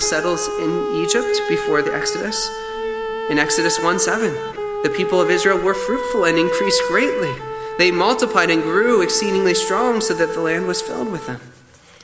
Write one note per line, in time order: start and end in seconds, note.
0.00 2.23 G#4
2.27 4.53 A4
4.55 5.66 G#4
5.66 7.36 B4
7.38 11.35 A4